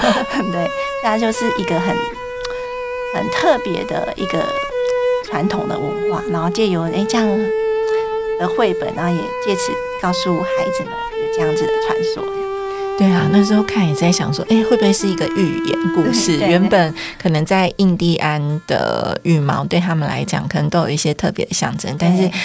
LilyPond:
\new Staff \with { instrumentName = "violin" } { \time 4/4 \tempo 4 = 112 cis''2~ cis''8 b'8 ais'4 | b'2.~ b'8. cis''16~ | cis''8. b'4 gis'2~ gis'16~ | gis'8. a'2.~ a'16~ |
a'8. b'2 c''4~ c''16~ | c''16 ais'8 a'2 g'4~ g'16~ | g'2. a'4 | e'1 | }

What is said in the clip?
对，所以它就是一个很很特别的一个传统的文化，然后借由诶这样的绘本，然后也借此告诉孩子们有这样子的传说。对啊，那时候看也在想说，哎，会不会是一个寓言故事？原本可能在印第安的羽毛对他们来讲，可能都有一些特别的象征，但是